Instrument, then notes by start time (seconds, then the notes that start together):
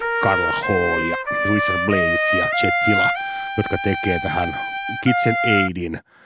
trumpet
0.00 A#4
0.61 C5
1.25 D5
1.89 D#5
2.52 F5
3.15 G5
5.05 F5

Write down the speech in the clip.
Carla Hall ja Richard Blaze ja Chet Hilla, jotka tekee tähän Kitchen Aidin